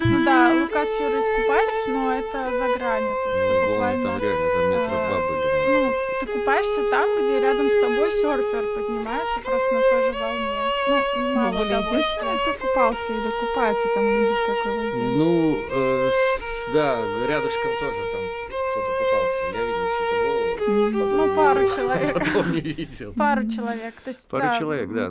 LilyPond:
\new Staff \with { instrumentName = "violin" } { \time 4/4 \tempo 4 = 86 e'4 a'2~ a'8 b'8 | c''2 b'4 c''4~ | c''4 gis'2.~ | gis'4 ais'8 c''4 cis''4.~ |
cis''8 dis''4 cis''8 c''8 ais'4.~ | ais'2~ ais'8 c''4 ais'8~ | ais'2~ ais'8 c''4. | ais'4. gis'8 g'2 | }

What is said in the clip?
Ну да, Лука с Юрой искупались, но это за гранью, то есть Ну, волны буквально... там реально, там метра э, два были, наверное, ну, такие. ты купаешься там, где рядом с тобой серфер поднимается просто на той же волне. Ну, мало Вы были удовольствия. единственные, кто купался или купаются там люди в такой воде? Ну, э, с- да, рядышком тоже там кто-то купался. Я видел чьи-то головы, потом Ну, не пару видел. человек. Потом не видел. Пару человек, то есть Пару да, человек, да.